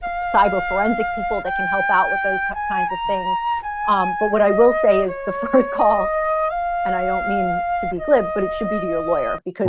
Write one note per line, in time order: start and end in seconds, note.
0.01 1.44 F5
1.44 2.52 G5
2.54 2.88 G#5
2.88 3.61 A#5
3.62 4.33 G#5
4.33 5.05 D#5
5.07 5.78 C#5
5.78 6.49 D#5
6.49 7.94 F5
7.97 9.38 D#5